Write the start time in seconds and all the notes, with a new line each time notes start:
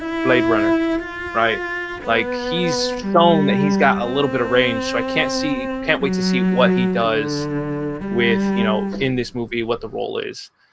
0.00 E4
0.99 F4
2.03 B3
3.01 G3
4.02 C4
6.00 F#3
7.02 D3
8.00 G3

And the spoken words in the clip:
Blade Runner, right? Like he's shown that he's got a little bit of range, so I can't see, can't wait to see what he does with you know in this movie, what the role is.